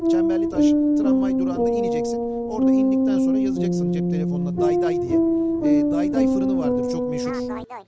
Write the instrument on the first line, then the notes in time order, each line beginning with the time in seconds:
tuba
0.00 E4
0.54 D4
1.02 C4
1.55 A#3
2.57 C4
3.55 F3
4.57 F4
5.09 E4
5.61 D4
6.13 C4
6.61 B3